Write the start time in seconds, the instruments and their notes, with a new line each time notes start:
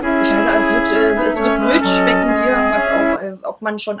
0.00 bassoon C#4, clarinet E4, oboe G#4, flute E5
0.46 bassoon C#3
0.92 bassoon C#4
1.13 bassoon B3, clarinet D#4
1.33 bassoon A3, clarinet C#4, oboe C#5
1.58 bassoon G#3, oboe B4
1.80 bassoon F#3, oboe A4, flute D#5
2.26 bassoon G#3, oboe G#4
2.48 clarinet C4
2.71 clarinet C#4, bassoon C#4, flute E5
2.94 clarinet E4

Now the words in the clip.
Ich weiß, es wird, äh, es wird wild spekuliert, was auch, äh, ob man schon